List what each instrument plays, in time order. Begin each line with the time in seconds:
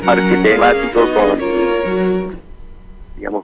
0.00 cello F#3, viola C#4, violin A#4 F#5
0.46 cello G#3, viola B3, violin G#4 F5
0.71 cello A#3, viola C#4
0.91 cello B3, viola D#4, violin F#4 D#5
1.15 violin G#4
1.37 cello A#3, viola F4, violin A#4 C#5
1.85 cello F#3, viola F#4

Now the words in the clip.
parque temático con, digamos,